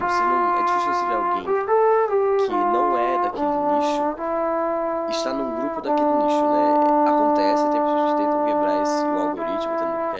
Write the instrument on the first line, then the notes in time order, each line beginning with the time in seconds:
trombone
0.00 F4
1.46 G4
1.67 A4
2.08 G4
2.50 F4
3.36 D4
4.17 E4
5.83 D4
9.36 E4